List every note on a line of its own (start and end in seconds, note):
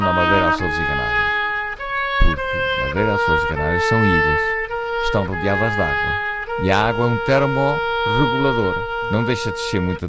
0.00 0.58 D#4
0.59 1.76 G#4
1.78 2.36 C#5
2.36 2.95 C5
2.95 3.54 A#4
3.55 4.69 A4
4.69 5.28 A#4
5.31 6.47 G#4
6.47 10.00 A#4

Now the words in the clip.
na Madeira, Açores e Canárias? Porque Madeira, Açores e Canárias são ilhas, estão rodeadas de água. E a água é um termorregulador. Não deixa descer muita